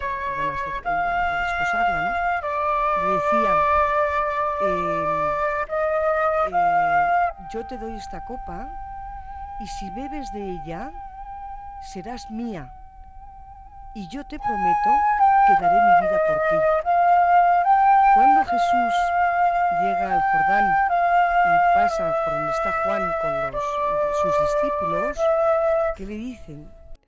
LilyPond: \new Staff \with { instrumentName = "flute" } { \time 4/4 \tempo 4 = 74 cis''4 f''2 d''4~ | d''2. dis''4 | f''4 g''2.~ | g''1~ |
g''4.~ g''16 gis''4 g''8 f''8 dis''16~ | dis''8. f''4 g''4 f''4~ f''16~ | f''8. g''4 f''4~ f''16 e''4~ | e''4 d''2 e''4 | }